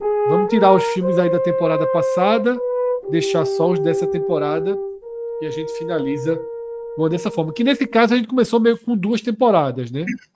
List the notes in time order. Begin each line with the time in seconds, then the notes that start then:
0.00 G#4
0.48 A#4
1.00 C5
2.52 B4
3.03 G4
5.02 A#4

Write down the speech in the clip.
Vamos tirar os filmes aí da temporada passada, deixar só os dessa temporada e a gente finaliza bom, dessa forma. Que nesse caso a gente começou meio com duas temporadas, né?